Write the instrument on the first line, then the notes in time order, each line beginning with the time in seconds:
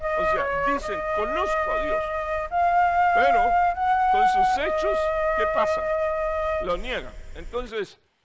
flute
0.00 D#5
0.36 C#5
0.81 D#5
2.50 F5
3.74 F#5
4.59 D#5